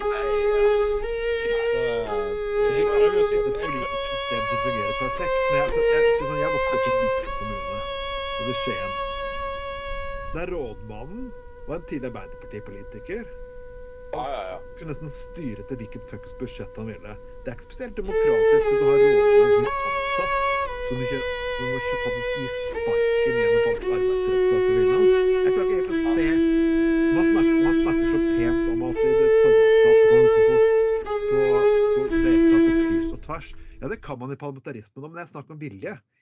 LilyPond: \new Staff \with { instrumentName = "viola" } { \time 4/4 \tempo 4 = 58 gis'4 ais'4 gis'4. cis''8~ | cis''4 c''8 ais'8 c''4 cis''4~ | cis''2 b'2~ | b'1~ |
b'4. a'8 gis'4 cis''4 | b'2 ais'4 fis'4~ | fis'4 e'2. | a'2 gis'4 e'4 | }